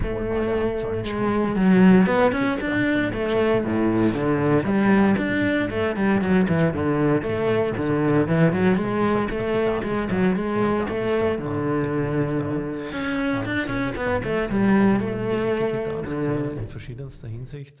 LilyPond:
\new Staff \with { instrumentName = "cello" } { \time 4/4 \tempo 4 = 116 a2 gis4 fis4 | b8 cis'8 d'4 a4 a,4 | d4 g4 d'4 a8 g8 | fis8 e8 d4 a4 d4 |
e8 fis8 gis4 a4 gis8 fis8 | gis4 a4 d2~ | d4 cis'4 d'8 cis'8 b8 a8 | g4 a2 d4 | }